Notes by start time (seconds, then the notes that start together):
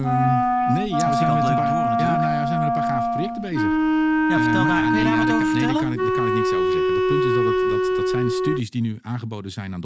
0.00 B3
0.88 A#3
3.52 D#4
5.94 F#4